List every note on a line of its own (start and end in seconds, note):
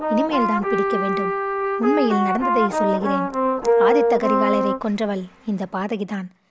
0.00 0.30 D#4
0.31 0.61 F4
0.62 1.82 G4
1.82 2.09 G#4
2.09 2.39 F#4
2.40 2.70 F4
2.71 3.01 D#4
3.03 3.32 C#4
3.32 3.62 C4
3.63 4.20 A#3
4.20 4.80 C4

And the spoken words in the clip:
இனிமேல் தான் பிடிக்க வேண்டும். உண்மையில் நடந்ததை சொல்லுகிறேன். ஆதித்த கரிகாலரை கொன்றவள் இந்த பாதகிதான்.